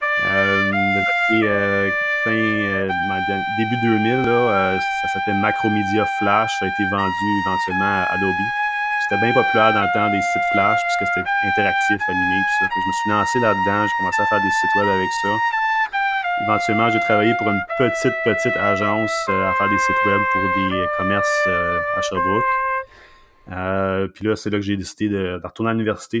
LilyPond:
\new Staff \with { instrumentName = "trumpet" } { \time 4/4 \tempo 4 = 84 d''4 f''4 d''2 | g''1~ | g''4.~ g''16 ais''4 gis''4~ gis''16~ | gis''8. g''4 f''2 g''16~ |
g''8. gis''4 ais''2 a''16~ | a''8. ais''4 a''8 g''8 f''4~ f''16~ | f''8. e''2~ e''16 c''4~ | c''4 d''2 c''4 | }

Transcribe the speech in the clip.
Euh, fin début 2000, là, ça s'appelait Macromedia Flash. Ça a été vendu éventuellement à Adobe. Puis c'était bien populaire dans le temps des sites Flash, puisque c'était interactif, animé, tout ça. Fait que je me suis lancé là-dedans, j'ai commencé à faire des sites web avec ça. Éventuellement, j'ai travaillé pour une petite, petite agence à faire des sites web pour des commerces à Sherbrooke. Euh, puis là, c'est là que j'ai décidé de, retourner à l'université.